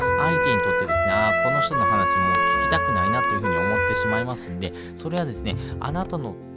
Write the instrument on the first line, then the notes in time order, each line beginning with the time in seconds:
trumpet
0.00 B4
0.87 E5
1.71 C#5
3.42 B4